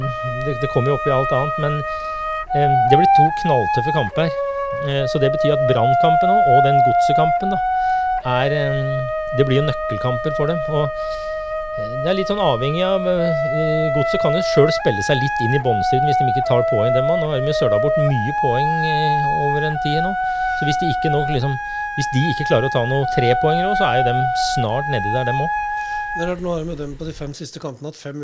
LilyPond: \new Staff \with { instrumentName = "flute" } { \time 4/4 \tempo 4 = 73 dis''2. fis''8 g''8 | gis''4 cis''4 dis''4 f''4~ | f''4 fis''4 dis''2~ | dis''1 |
e''2 gis''4 fis''4 | e''4 dis''4 gis''2 | fis''2 gis''2 | fis''2 gis''2 | }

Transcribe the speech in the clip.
det, det kommer jo opp i alt annet. Men eh, det blir to knalltøffe kamper. Eh, så det betyr at Brannkampen og den godsekampen da, er eh, Det blir jo nøkkelkamper for dem. og det er litt sånn avhengig av uh, Godset kan jo sjøl spille seg litt inn i båndstriden hvis de ikke tar poeng, dem. Nå har de jo søla bort mye poeng eh, over en tid nå. Så hvis de ikke, nok, liksom, hvis de ikke klarer å ta noen trepoengere òg, så er jo dem snart nedi der, dem òg. Det er rart, Nå har de med dem på de fem siste kampene hatt fem